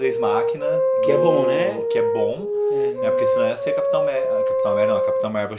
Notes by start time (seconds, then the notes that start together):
0.00 A#4
0.58 C5
1.74 A#4
2.37 G#4
2.94 C5
3.55 C#5
4.12 C5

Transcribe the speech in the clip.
ex máquina. Que é bom, né? Que é bom. É, Né? Porque senão ia ser Capitão, Mar... Capitão América, não, a Capitão Marvel